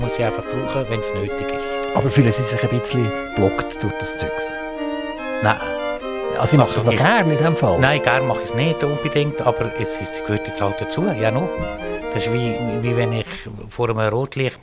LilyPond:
<<
  \new Staff \with { instrumentName = "violin" } { \time 4/4 \tempo 4 = 145 dis''2. f''4~ | f''4 dis''2 f''4~ | f''4 g''2~ g''8 ais''8~ | ais''8 gis''4 g''8 f''8 dis''4 f''8 |
dis''8 d''2 c''4.~ | c''8 d''2 g''4.~ | g''1 | f''8 g''16 gis''16 f''2 dis''4 | }
  \new Staff \with { instrumentName = "violin" } { \time 4/4 ais'4 gis'8 ais'8 c''4 cis''4~ | cis''4 c''2 cis''4 | ais'1~ | ais'8 c''4 d''4 c''4.~ |
c''8 ais'2 c''4.~ | c''8 ais'2.~ ais'8~ | ais'2. c''4~ | c''8 gis'8 ais'4. gis'8 g'4 | }
  \new Staff \with { instrumentName = "horn" } { \time 4/4 g'8 f'8 dis'4 gis'2~ | gis'1 | f'4 dis'2.~ | dis'4. d'4 g'4 f'8~ |
f'1~ | f'2~ f'8 dis'4.~ | dis'1~ | dis'2 d'4 ais4 | }
  \new Staff \with { instrumentName = "bassoon" } { \time 4/4 dis'8 cis'8 c'4 gis4 cis'4 | cis4 gis2 cis'4 | d'4 dis'4 dis4 dis'8 d'8~ | d'8 c'4 b4 c'8 ais8 a8~ |
a8 ais2 a4.~ | a8 ais4 ais,4 dis4.~ | dis4. dis'4 d'8 c'8 ais8 | gis8 f8 ais4 ais,4 dis4 | }
>>